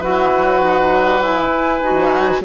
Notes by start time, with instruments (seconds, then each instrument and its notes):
0.00 bassoon E4, clarinet F#4, oboe B4, flute F#5
0.61 bassoon D#4
1.20 bassoon E4, clarinet E4, flute G#5
1.80 bassoon D#4, clarinet F#4